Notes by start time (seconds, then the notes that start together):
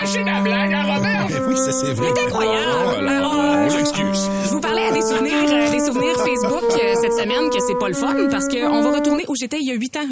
0.00 G3
1.29 C4
1.97 B3
2.32 A3
2.62 B3
2.96 C#4
3.29 D4
3.94 G3
4.62 A3
5.28 D4
5.93 B3
6.60 A#3
7.26 B3
7.90 C#4
8.59 D4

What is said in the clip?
Machine à blague, hein, Robert? Ben oui, ça c'est vrai. C'est incroyable. Bon, alors, Euh, on euh, l'excuse. Je vous parlais à des souvenirs, euh, des souvenirs Facebook euh, cette semaine que c'est pas le fun parce que on va retourner où j'étais il y a huit ans,